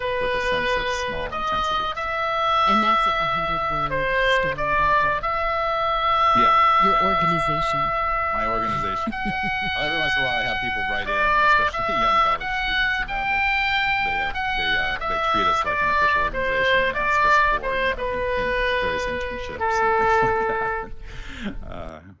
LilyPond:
\new Staff \with { instrumentName = "oboe" } { \time 4/4 \tempo 4 = 92 b'2 dis''4 e''4~ | e''2 c''4 d''4 | e''1~ | e''2 fis''2~ |
fis''4 d''4 e''4 fis''4 | g''2 fis''4 e''4 | d''4 c''4 d''4 c''8 b'8~ | b'2 a'2 | }